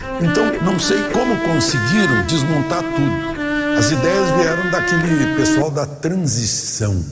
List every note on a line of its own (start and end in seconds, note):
0.02 0.25 C4
0.25 0.53 D4
0.56 0.82 E4
0.82 1.10 D4
1.13 1.69 E4
1.71 2.23 F4
2.23 3.35 E4
3.36 3.91 D4
3.91 4.47 C4
4.49 5.05 F4
5.06 5.62 D#4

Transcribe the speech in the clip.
Então, não sei como conseguiram desmontar tudo As ideias vieram daquele pessoal da transição.